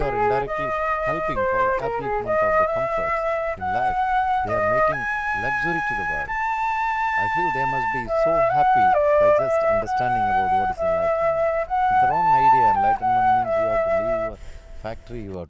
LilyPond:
\new Staff \with { instrumentName = "flute" } { \time 4/4 \tempo 4 = 134 gis'4 dis''2 c''4 | ais'8 gis'8 dis''4 e''2 | fis''2 dis''4 gis''4~ | gis''2 a''2~ |
a''2 e''4 fis''4 | d''4 e''4 fis''2 | e''2 fis''4 a''4~ | a''8 g''8 fis''4 e''2 | }